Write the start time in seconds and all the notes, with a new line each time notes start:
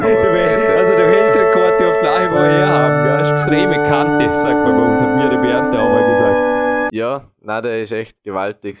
0.00 A3 A4 C#5 E5
2.31 D3 D5 F#5
3.46 D4 A4
4.63 C4
5.76 B3 B4 G#5